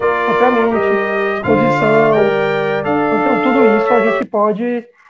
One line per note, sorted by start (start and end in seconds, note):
0.00 0.70 A#3
0.00 0.70 F4
0.00 1.40 A#4
0.00 0.70 D5
0.70 1.42 G3
0.70 1.41 G4
0.70 1.43 D#5
1.43 2.14 D3
1.43 2.13 F4
1.43 1.78 C5
1.43 2.12 F5
1.78 3.53 D5
2.12 2.85 G3
2.12 2.83 A#4
2.12 2.82 G5
2.83 3.53 D4
2.83 4.05 A4
2.83 3.86 F5
3.53 4.22 A3
3.53 4.22 C#5
3.86 4.21 E5
4.05 4.22 G4